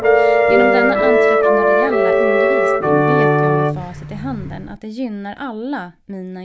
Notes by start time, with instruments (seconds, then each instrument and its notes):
0.00 tuba A3, trombone A#4, horn D5, trumpet F5
0.48 tuba G3
0.94 tuba A3, trombone E4, trumpet E5
1.42 trombone F4, trumpet D5
1.89 trombone G4, horn C#5, trumpet E5
2.81 tuba D3, trombone F#4, horn A4, trumpet D5